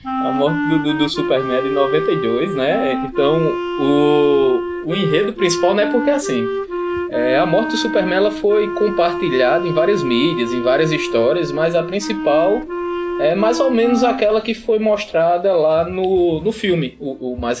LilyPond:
\new Staff \with { instrumentName = "clarinet" } { \time 4/4 \tempo 4 = 135 c'4 d'4 dis'8 f'8 g'4~ | g'2 c'4 f'4~ | f'2. g'4 | f'4 d'4 g'4 f'4 |
dis'2. f'4~ | f'1~ | f'2. dis'4~ | dis'8 f'4. e'4 c'4 | }